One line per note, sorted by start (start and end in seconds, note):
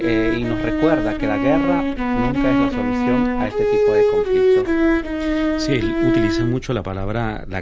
0.00 0.38 E4
0.43 1.19 D#4
1.19 1.96 C#4
1.96 2.34 B3
2.34 2.71 C#4
2.71 3.48 B3
3.51 4.25 G#4
4.25 4.63 F#4
4.66 5.03 E4
5.03 5.80 D#4
5.80 6.57 E4